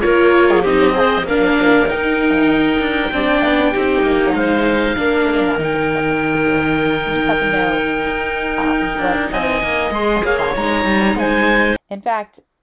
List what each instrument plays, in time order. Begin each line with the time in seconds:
0.00 cello A#3, viola F4, clarinet A#4, oboe C#5
0.49 clarinet G#4
0.61 cello C4, viola D#4, clarinet G4, oboe D#5
0.93 viola G#4, clarinet C5
1.22 cello A#3, viola D4, clarinet A#4, oboe F5
1.86 cello D#4, viola D#4, oboe G5
2.80 cello D4
3.11 cello C4, viola D4, clarinet D5
3.42 cello B3
3.71 cello C4, viola D#4, clarinet G4
4.02 cello A#3
4.33 cello G#3, clarinet C5, oboe F5
4.95 cello A#3, viola D4, clarinet A#4
5.58 cello D#3, viola D#4, oboe G5
8.05 cello D#4
8.97 cello D4
9.31 cello C4, clarinet D#5, oboe G#5
9.62 cello A#3
9.89 cello G#3, viola G#4, oboe C6
10.23 cello A#3, clarinet C#5, oboe F5
10.37 oboe C6
10.55 cello G#3, viola D#4, oboe A#5
10.85 cello G3
11.14 cello G#3, clarinet C5, oboe G#5